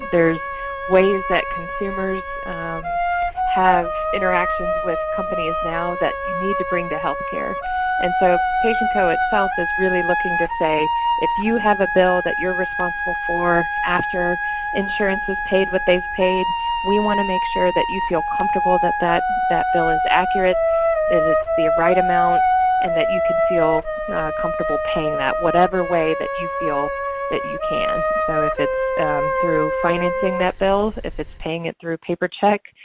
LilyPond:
\new Staff \with { instrumentName = "flute" } { \time 4/4 \tempo 4 = 63 cis''2. f''8 fis''8 | dis''2 cis''2 | fis''2 gis''4 ais''4 | gis''1~ |
gis''4 ais''2 gis''4 | fis''4. e''8 dis''8 e''8 fis''4 | e''4 dis''2 cis''4~ | cis''4 dis''4 c''2 | }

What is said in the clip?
There's ways that consumers um, have interactions with companies now that you need to bring to healthcare. And so Patient Co itself is really looking to say if you have a bill that you're responsible for after insurance has paid what they've paid, we want to make sure that you feel comfortable that that, that bill is accurate, that it's the right amount, and that you can feel uh, comfortable paying that whatever way that you feel that you can. So if it's um, through financing that bill, if it's paying it through paper check,